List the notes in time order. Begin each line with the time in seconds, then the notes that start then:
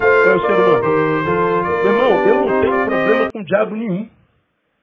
0.00 A3 F4 C5 F5
0.39 A#3 A#4 D5
0.82 D#3 G4 C5
1.24 F3 F4 A4
1.63 A#3 A#4 D5
2.05 B3 D4 G4
2.46 C4 D#4 C5
2.66 F4 D5
2.88 G4 C5 D#5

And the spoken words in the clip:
ou é o ser humano? Meu irmão, eu não tenho problema com o diabo nenhum.